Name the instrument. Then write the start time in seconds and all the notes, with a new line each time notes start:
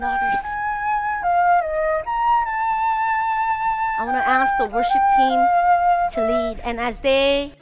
flute
0.00 G5
0.42 G#5
1.22 F5
1.61 D#5
2.05 A#5
2.44 A5
4.06 G5
4.72 F5
4.88 G5
5.29 F5
6.13 E5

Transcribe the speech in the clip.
daughters. I want to ask the worship team to lead. And as they